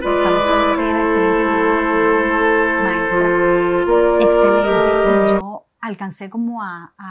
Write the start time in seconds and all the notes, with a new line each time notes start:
0.00 G#3 F4 B4 D5
0.43 E4
0.76 A3 A4 C5
3.09 F3 F4
3.85 A#3 A#4 D5
4.62 G4 D#5
4.69 A3
5.03 G3